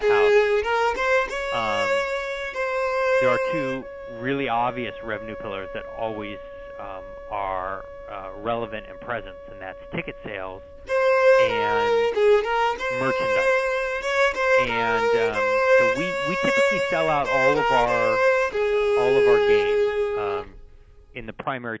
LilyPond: \new Staff \with { instrumentName = "violin" } { \time 4/4 \tempo 4 = 94 gis'4 ais'8 c''8 cis''2 | c''2 cis''2~ | cis''1~ | cis''1~ |
cis''4 c''4 ais'4 gis'8 ais'8 | c''2 cis''8 c''8 ais'4 | c''4 cis''2 c''8 ais'8 | c''4 gis'2. | }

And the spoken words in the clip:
house. Um, there are two really obvious revenue pillars that always um, are uh, relevant and present, and that's ticket sales and merchandise. And um, so we we typically sell out all of our all of our games. Um, in the primary